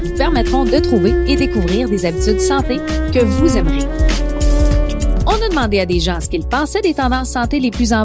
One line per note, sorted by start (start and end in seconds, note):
0.00 2.07 F4
2.09 2.61 F#4
2.61 3.13 D#4
3.15 3.65 C4
3.65 3.87 C#4
3.87 4.13 D#4
4.17 5.21 D4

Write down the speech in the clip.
vous permettront de trouver et découvrir des habitudes santé que vous aimerez. On a demandé à des gens ce qu'ils pensaient des tendances santé les plus en